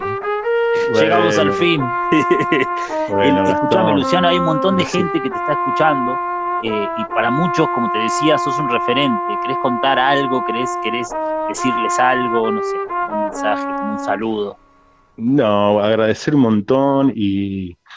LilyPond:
\new Staff \with { instrumentName = "trombone" } { \time 4/4 \tempo 4 = 135 g'8 gis'8 ais'4. gis'8 g'4 | f'2~ f'8 dis'8 d'4~ | d'4 c'2 g'4 | f'2. e'4 |
f'1~ | f'1~ | f'4 dis'4 f'2 | g'4 f'8 dis'8 cis'2 | }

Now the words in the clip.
¿no? Llegamos al fin. escuchame, Luciano, hay un montón de gente que te está escuchando eh, y para muchos, como te decía, sos un referente. ¿Querés contar algo? ¿Querés, querés decirles algo? No sé, un mensaje, como un saludo. No, agradecer un montón y